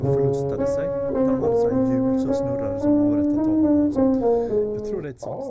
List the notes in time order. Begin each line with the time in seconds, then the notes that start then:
0.02 C#3
0.57 C#4
1.14 C4
1.42 A#3
1.70 C4
2.27 C#4
2.80 D4
3.36 D#4
3.62 D4
3.95 C4
4.21 A#3
4.48 G#3